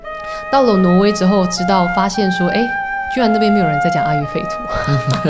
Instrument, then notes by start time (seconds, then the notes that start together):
flute
0.03 D#5
1.56 F5
2.13 G5
3.17 F5
4.21 D#5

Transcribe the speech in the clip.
到了挪威之后，知道发现说，哎。居然那边没有人在讲阿育吠陀，